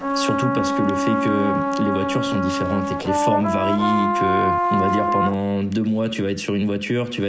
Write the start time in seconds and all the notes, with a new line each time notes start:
0.00 C#4
3.04 D4
3.42 E4
3.79 F4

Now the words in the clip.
Surtout parce que le fait que les voitures sont différentes et que les formes varient, que on va dire pendant deux mois tu vas être sur une voiture, tu vas